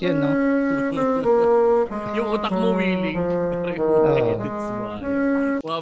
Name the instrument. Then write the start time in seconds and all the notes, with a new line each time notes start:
bassoon
0.00 C#4
0.94 C4
1.23 A#3
1.89 G#3
2.49 F#3
3.13 F3
3.76 D#3
4.37 G#3
5.00 C#4